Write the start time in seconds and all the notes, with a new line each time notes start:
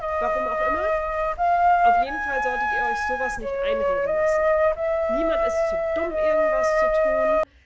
0.00 D#5
1.37 F5
2.05 G#5
3.42 C#5
4.06 D#5
4.75 E5
6.09 D#5